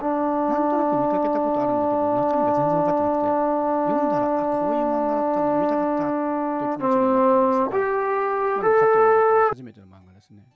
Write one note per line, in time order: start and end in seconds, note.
0.00 6.79 D4
6.79 7.70 C4
7.72 8.62 G4
8.62 9.53 A4